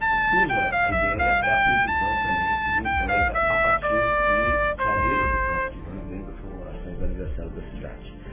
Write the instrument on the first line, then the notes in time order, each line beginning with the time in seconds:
trumpet
0.00 A5
0.48 G5
0.72 F5
0.91 E5
1.18 F5
1.42 G5
1.87 A5
2.84 G5
3.08 F5
3.33 E5
3.81 D5
4.78 C5